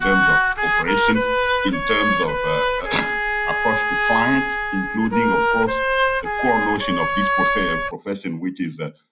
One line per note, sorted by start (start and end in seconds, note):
0.00 0.55 F#4
0.56 0.84 G#4
0.86 1.14 A#4
1.14 1.71 B4
1.72 2.26 C#5
2.26 2.83 B4
2.84 5.10 G#4
5.11 5.66 A#4
5.66 6.23 C5
6.23 6.79 G#4
6.79 7.91 C#5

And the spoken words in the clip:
terms of operations, in terms of approach to clients, including, of course, the core notion of this profession, which is the,